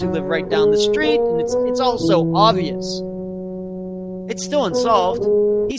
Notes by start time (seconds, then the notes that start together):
0.00 F#3
0.50 G#3
1.03 A#3
1.49 B3
1.99 E3
2.49 F#3
4.71 B3
4.93 A#3
5.19 G#3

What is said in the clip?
who live right down the street, and it's it's also obvious. It's still unsolved. He